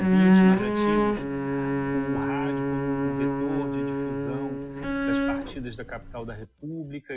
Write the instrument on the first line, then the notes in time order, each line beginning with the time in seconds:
cello
0.00 F#3
0.57 G#3
1.17 C#3
4.82 C#4